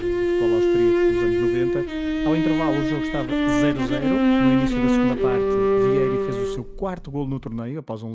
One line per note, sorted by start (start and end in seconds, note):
0.00 1.87 F4
1.87 3.27 D#4
3.29 3.76 D4
3.76 3.88 C4
3.88 4.00 D4
4.00 4.70 C4
4.70 5.17 B3
5.18 6.59 G3